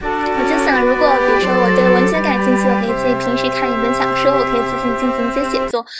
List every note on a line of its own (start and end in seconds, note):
0.01 0.34 D4
0.01 1.07 F#4
0.01 0.71 A4
0.01 2.87 D5
0.34 0.70 C#4
0.71 1.41 B3
0.71 1.40 B4
1.07 1.42 G4
1.40 2.13 F#3
1.40 2.13 A4
1.40 2.11 C5
2.11 2.84 G3
2.11 5.70 G4
2.11 2.83 B4
2.84 4.96 C3
2.84 5.71 C5
2.84 5.71 E5
4.96 5.68 C4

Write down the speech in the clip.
我就想，如果比如说我对文学感兴趣，我可以自己平时看一本小说，我可以自行进行一些写作；